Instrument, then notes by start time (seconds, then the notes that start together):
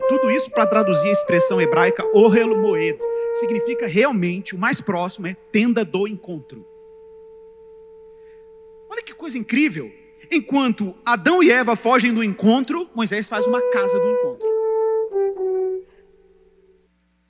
horn
0.00 C5
0.52 D5
1.26 C5
1.49 A#4
1.99 A4
2.99 A#4
3.96 A4
13.35 B4
14.40 A4
15.11 G4
15.36 F#4